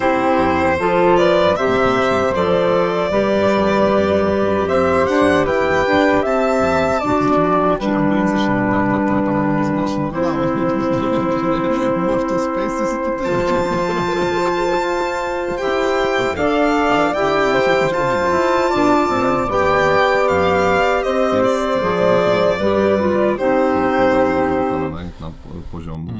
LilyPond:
<<
  \new Staff \with { instrumentName = "violin" } { \time 4/4 \tempo 4 = 77 c''4. d''8 e''4 d''4~ | d''2 e''8 fis''8 g''4 | a''4. g''2~ g''8~ | g''1~ |
g''4 a''2. | g''4 f''4 g''4 a''4~ | a''4 g''4 f''4 dis''8 d''8~ | d''2 c''2 | }
  \new Staff \with { instrumentName = "flute" } { \time 4/4 g'4 a'8 b'8 c''2 | b'2 c''4 b'4 | e''4 d''4 b'2~ | b'4 c''2.~ |
c''1~ | c''4 d''4. c''4. | d''2. c''4~ | c''4 b'4 g'2 | }
  \new Staff \with { instrumentName = "clarinet" } { \time 4/4 e'4 f'4 g'4 a'4 | g'1~ | g'4 fis'4 d'2~ | d'4 e'2.~ |
e'4 f'2. | g'4 a'4 g'4 f'4~ | f'4 g'2. | gis'4 g'8 f'8 dis'2 | }
  \new Staff \with { instrumentName = "bassoon" } { \time 4/4 c'4 f4 c4 f4 | g2 c'8 d'8 e'8 d'8 | c'4 d'4 g2~ | g4 c'2.~ |
c'4 f2 f'4 | e'4 d'4 e'4 f'8 e'8 | d'8 c'8 b2 c'4 | f4 g4 c'2 | }
>>